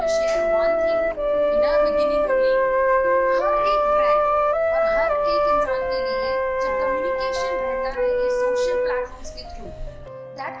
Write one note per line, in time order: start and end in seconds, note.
0.00 1.13 E5
1.16 2.27 D5
2.27 3.40 C5
3.40 4.52 D5
4.52 5.08 E5
5.08 5.65 D5
5.66 7.92 C5
7.95 9.08 B4